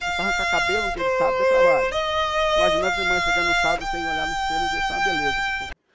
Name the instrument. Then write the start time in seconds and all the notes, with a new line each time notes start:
violin
0.00 F5
0.97 C5
1.91 D#5
2.82 F5
3.80 G5